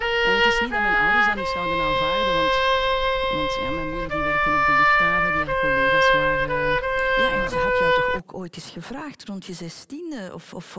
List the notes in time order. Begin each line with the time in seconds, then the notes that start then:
0.00 A#4
0.70 G#4
1.36 C5
4.09 D5
5.47 C5
6.48 B4
6.82 C5
7.51 B4